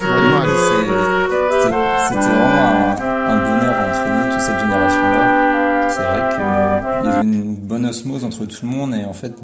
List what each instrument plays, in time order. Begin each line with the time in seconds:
0.00 bassoon F#3, clarinet F#4, oboe A#4, flute C#5
0.41 bassoon F3, clarinet G#4, oboe B4
0.85 bassoon F#3, clarinet F#4, oboe A#4
1.28 bassoon B3, oboe B4, flute D5
1.48 clarinet G4, flute E5
1.69 bassoon A3, clarinet A4, oboe C5, flute F#5
2.10 bassoon G3, clarinet D4, oboe B4, flute G5
2.95 clarinet C4, bassoon C4, oboe G4, flute E5
4.67 bassoon B3, clarinet D4, flute G5
5.52 flute F5
5.94 bassoon C4, clarinet C4, flute E5
6.37 bassoon G3, clarinet B3, flute D5
6.81 clarinet C4, bassoon C4, flute E5
7.02 clarinet D4, flute F5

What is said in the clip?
Warren. oui, c'est- c'était vraiment un, bonheur à entraîner toute cette génération-là. C'est vrai qu'il y avait une bonne osmose entre tout le monde et en fait